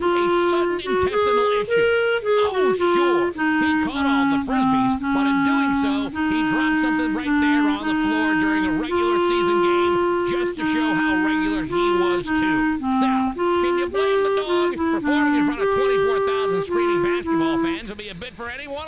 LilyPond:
\new Staff \with { instrumentName = "clarinet" } { \time 4/4 \tempo 4 = 108 f'4. fis'8 gis'4 ais'4 | gis'8 fis'8 f'4 dis'4 cis'4 | c'4 cis'2 dis'4~ | dis'4 d'4 dis'2 |
f'2. dis'4~ | dis'4 f'4 dis'4 c'4 | f'4 g'4 f'8 e'8 d'4 | g'2 f'4 e'4 | }